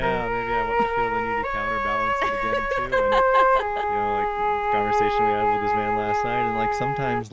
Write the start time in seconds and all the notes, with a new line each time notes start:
0.01 A#4
1.43 C#5
2.91 C5
3.59 G#4